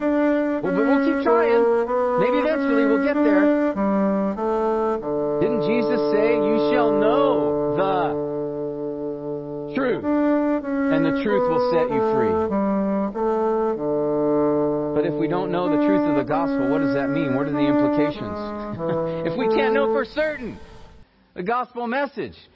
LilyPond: \new Staff \with { instrumentName = "bassoon" } { \time 4/4 \tempo 4 = 96 d'4 cis'4 ais4 b4 | cis'4 d'4 g4 a4 | d1~ | d1 |
d'4 cis'4 b4 a4 | g4 a4 d2~ | d4 d'4 cis'2 | d'4 gis4 e4 a4 | }